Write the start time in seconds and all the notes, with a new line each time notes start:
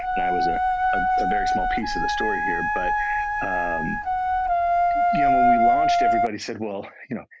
0.00 F#5
1.81 G#5
4.03 F#5
4.47 F5